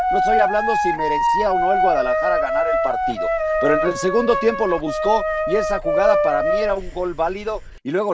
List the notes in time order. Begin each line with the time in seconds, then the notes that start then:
0.00 F#5
0.47 G#5
0.97 A#5
1.47 F#5
1.94 D#5
2.41 E5
2.88 F#5
3.15 E5
3.38 D#5
3.84 C#5
4.84 D#5
5.83 D5
6.29 D#5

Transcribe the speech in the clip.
No estoy hablando si merecía o no el Guadalajara ganar el partido, pero en el segundo tiempo lo buscó y esa jugada para mí era un gol válido y luego